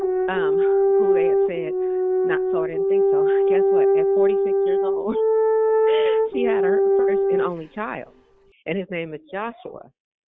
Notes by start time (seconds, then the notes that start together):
0.00 F#4
0.32 G4
1.53 F#4
2.72 G4
5.11 A4
6.32 G4